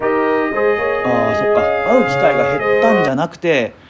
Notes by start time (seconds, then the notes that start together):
0.00 D#4 G4 A#4 D#5
0.52 G#3 G#4 C5
0.78 A#3 C#5
1.03 C4 D#5
1.31 G#3
1.56 C#4 F5
1.84 C#5
1.93 C5
2.06 C#3 C#5
2.58 G#3 C5 D#5
2.86 F#4